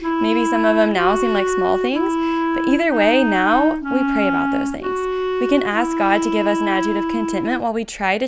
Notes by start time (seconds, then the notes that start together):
0.00 E4
0.95 F#4
1.91 E4
2.87 D#4
3.81 C#4
4.80 F#4
5.71 E4